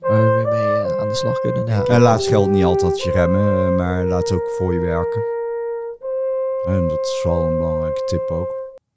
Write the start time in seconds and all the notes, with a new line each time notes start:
0.02 C5
0.43 D5
0.83 C5
1.74 B4
2.14 G4
2.99 C5
3.86 A#4
6.01 C5